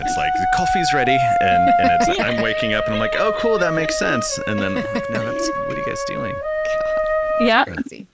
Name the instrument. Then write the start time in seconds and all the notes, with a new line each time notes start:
flute
0.00 F#5
1.06 F5
2.16 D#5
4.29 C#5
6.42 D#5